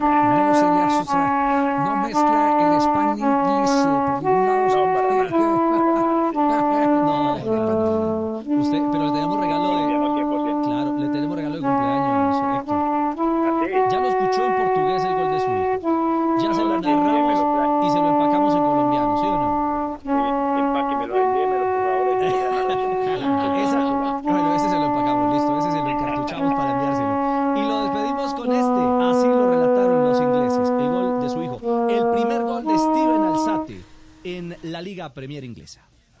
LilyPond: \new Staff \with { instrumentName = "saxophone" } { \time 4/4 \tempo 4 = 57 d'4 cis'4 d'4 cis'4 | fis'4 e'4 d'4 a4 | d'2. cis'4 | d'8 e'8 fis'2 e'4 |
d'2. cis'4 | fis'2 cis'4 d'4~ | d'4 cis'2 b4~ | b2 ais4 dis'4 | }